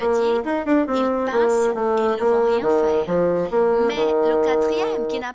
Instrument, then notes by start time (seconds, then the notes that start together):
bassoon
0.00 A#3
0.44 D#4
0.65 D4
0.86 C4
1.32 A#3
1.74 A3
2.19 A#3
2.61 D#3
3.06 F3
3.50 A#3
3.94 D#3